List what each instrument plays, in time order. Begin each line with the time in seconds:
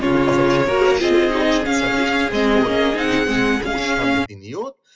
0.00 cello C#3, viola C#4, violin F4 C#5
0.65 cello A#3, viola F#4, violin A#4
0.99 cello C4, viola F4, violin G#4 D#5
1.30 viola D#4
1.64 viola C#4, cello C#4, violin F5
2.31 cello G#3, viola C4, violin D#5
2.61 cello A#3, viola C#4
2.93 cello C4, viola D#4, violin F#5
3.26 cello G#3, viola C4
3.63 cello C#4, viola C#4, violin F5